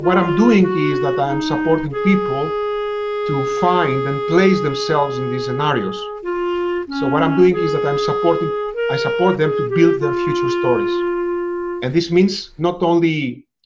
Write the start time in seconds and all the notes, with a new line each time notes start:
0.00 F4
0.60 F#4
1.24 D#4
1.90 G#4
6.22 F4
6.86 C#4
7.51 G#4
8.74 A#4
9.40 G#4
9.69 G4
9.99 F4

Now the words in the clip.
what I'm doing is that I'm supporting people to find and place themselves in these scenarios. So what I'm doing is that I'm supporting. I support them to build their future stories, and this means not only